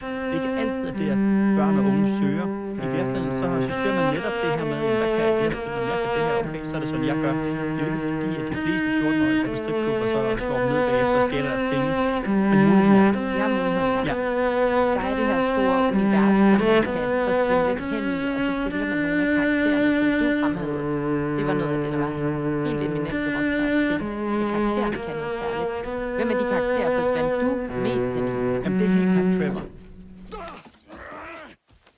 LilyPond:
\new Staff \with { instrumentName = "cello" } { \time 4/4 \tempo 4 = 65 c'4 g2 c4 | c'8 ais8 a4 ais4 dis4~ | dis4~ dis16 dis'4 a4 b8.~ | b16 c'4 g4 c'4 b8.~ |
b16 c'4 g8. a16 b4 cis'8.~ | cis'16 d'2 d4.~ d16~ | d4 d'4 gis4 ais4 | b2 b,4 fis4 | }